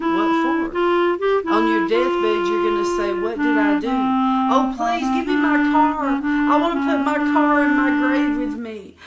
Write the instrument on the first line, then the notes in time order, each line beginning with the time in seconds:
clarinet
0.00 E4
0.71 F4
1.19 G4
1.43 E4
1.90 F4
3.34 D4
3.82 C4
4.76 A#3
4.98 C4
5.24 D4
5.97 C#4
6.20 D4
6.71 C#4
7.14 D4